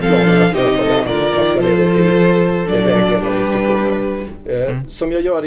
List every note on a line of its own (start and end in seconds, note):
0.00 0.52 F3
0.00 0.24 C4
0.00 0.53 A4
0.00 0.54 F5
0.24 0.51 D4
0.52 1.05 C3
0.52 1.05 D#4
0.52 0.79 G4
0.52 1.06 D#5
0.79 1.05 A4
1.06 1.33 D3
1.06 2.65 F4
1.06 1.59 A#4
1.06 1.59 D5
1.34 1.59 D#3
1.59 2.66 F3
1.59 3.18 A4
1.59 2.68 C5
2.65 3.19 F#3
2.65 4.26 D4
2.65 3.22 D5
3.18 4.26 G3
3.18 4.25 G4
3.18 4.29 B4